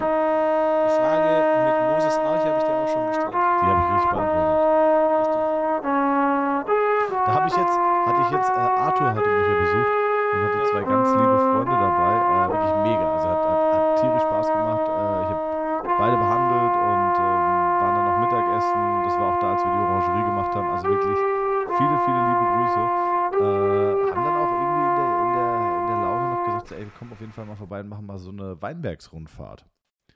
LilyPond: \new Staff \with { instrumentName = "trombone" } { \time 4/4 \tempo 4 = 72 dis'1 | f'4 dis'2 cis'4 | gis'8 fis'8 f'4 fis'4 gis'4~ | gis'4 c'4 f'4 dis'4~ |
dis'2. f'4~ | f'1~ | f'4 g'4 f'2 | g'4 f'2. | }